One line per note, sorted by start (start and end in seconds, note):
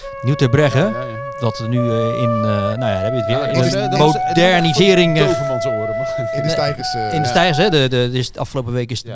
0.00 1.74 C#5
1.74 2.74 D5
2.75 3.75 E5
3.77 4.77 F#5
4.77 6.75 E5
6.75 7.75 F#5